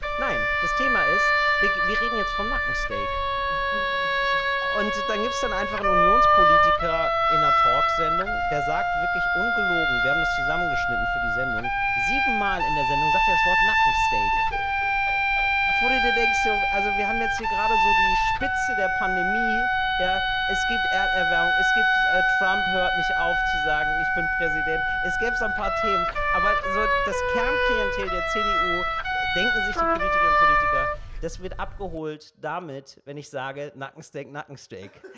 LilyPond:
\new Staff \with { instrumentName = "oboe" } { \time 4/4 \tempo 4 = 62 d''2. cis''4~ | cis''2 d''4 e''4~ | e''8 f''2.~ f''8 | g''4 a''2 g''4~ |
g''2 a''4 fis''4~ | fis''1~ | fis''2~ fis''8 e''8 d''8 cis''8 | b'4 e''4 fis''8. e'16 d''4 | }